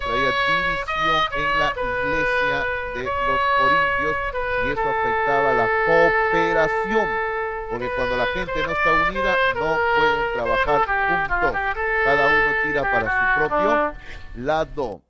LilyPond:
\new Staff \with { instrumentName = "oboe" } { \time 4/4 \tempo 4 = 138 cis''2 dis''4 cis''4 | b'2. cis''4~ | cis''2 b'4 a'4~ | a'1~ |
a'2 b'4. c''8 | d''4 c''4 ais'2 | c''8 a'8 g'4 f'8 g'8 a'4~ | a'4. g'8 fis'4 d'4 | }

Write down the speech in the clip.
traía división en la iglesia de los corintios y eso afectaba la cooperación porque cuando la gente no está unida no pueden trabajar juntos. Cada uno tira para su propio lado